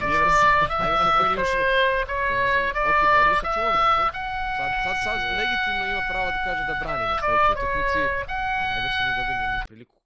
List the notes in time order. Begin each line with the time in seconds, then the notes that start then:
0.00 D5
0.69 E5
1.36 C5
2.07 C#5
2.74 D5
3.43 E5
4.13 F#5
6.87 E5
7.21 D5
7.55 C#5
8.28 F#5